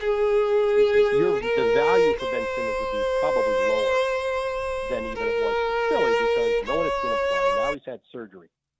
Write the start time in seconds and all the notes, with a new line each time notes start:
0.00 G#4
1.41 A#4
2.18 C5
5.14 A#4
6.66 C#5